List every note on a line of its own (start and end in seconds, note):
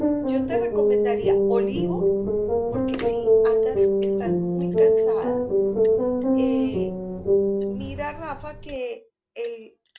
0.00 0.23 D4
0.23 0.48 C4
0.51 0.70 A#3
0.70 1.20 G#3
1.23 1.73 G3
1.75 2.00 F3
2.00 2.25 G3
2.25 2.48 G#3
2.48 2.73 A#3
2.73 2.98 C4
3.01 3.24 A#3
3.24 3.74 A3
3.74 4.24 G3
4.24 4.74 F3
4.74 5.22 A3
5.22 5.47 B3
5.49 5.74 G3
5.75 5.97 A3
5.97 6.22 B3
6.23 6.73 C4
6.73 7.23 F#3
7.25 7.75 G3